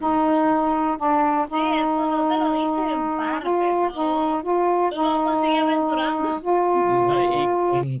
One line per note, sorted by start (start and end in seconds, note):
0.00 0.97 D#4
0.97 1.46 D4
1.48 3.41 D#4
3.41 3.90 F4
3.93 4.42 D#4
4.42 4.91 F4
4.93 6.40 D#4
6.41 7.83 F4